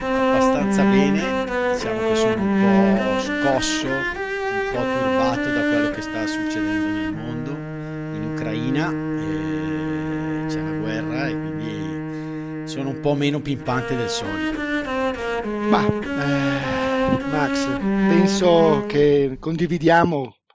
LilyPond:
\new Staff \with { instrumentName = "cello" } { \time 4/4 \tempo 4 = 101 c'4 g4 c'8 b8 a4 | g4 c'8 d'8 dis'8 f'8 g'4 | c'4 d'4 dis'2 | dis1~ |
dis1~ | dis2. ais4 | dis'8 d'8 c'8 ais8 gis4 cis'4 | c'4 cis'4 g4 gis4 | }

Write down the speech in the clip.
Abbastanza bene. Diciamo che sono un po' scosso, un po' turbato da quello che sta succedendo nel mondo in Ucraina eh, c'è la guerra e quindi sono un po' meno pimpante del solito. Ma eh, Max, penso che condividiamo,